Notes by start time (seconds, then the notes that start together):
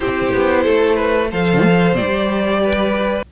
0.00 C4 E4 G4 C5
0.32 B3
0.63 A3 A4
0.95 B4
1.30 F3 A4 C5 F5
1.94 G3 G4 D5
2.63 B4